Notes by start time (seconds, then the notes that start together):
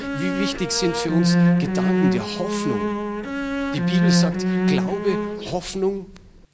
0.00 C#4
0.56 A#3
1.08 F3
1.66 F#3
2.17 G#3
3.24 C#4
3.77 F3
4.34 F#3
4.91 G#3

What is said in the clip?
Wie wichtig sind für uns Gedanken der Hoffnung? Die Bibel sagt, Glaube, Hoffnung